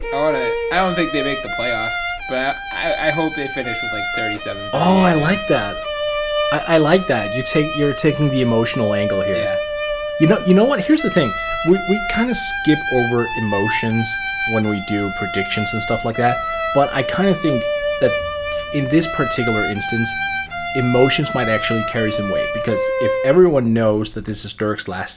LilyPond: \new Staff \with { instrumentName = "violin" } { \time 4/4 \tempo 4 = 82 ais'4 dis''4 f''4 g''4~ | g''4 f''4 dis''2 | d''4 dis''2 d''4~ | d''2. e''4 |
f''8. g''4~ g''16 a''4 g''4 | f''2 e''4 d''4~ | d''2 e''8 f''8 g''4 | f''4 e''4 d''4 c''4 | }